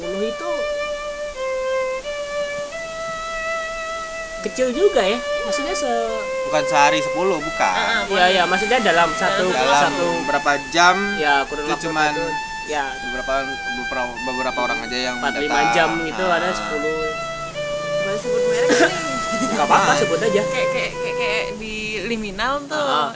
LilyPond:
\new Staff \with { instrumentName = "violin" } { \time 4/4 \tempo 4 = 89 d''2 c''4 d''4 | e''2. d''4~ | d''4 c''2 e''8 f''8 | g''4 e''4 a''2 |
g''4 a''2 g''4~ | g''4 a''8 g''8 fis''2 | e''2 d''4 b'4 | e''4 d''4 c''4 b'4 | }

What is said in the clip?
itu kecil juga ya. Maksudnya se bukan sehari 10 bukan. Ah, ya ya maksudnya dalam satu dalam satu berapa jam ya kurun itu cuman itu, ya. beberapa beberapa beberapa orang aja yang 4 datang. 5 jam gitu Ah. ada 10 boleh sebut merek nih nggak apa-apa sebut aja. Kayak kayak kayak kayak di liminal tuh Ah.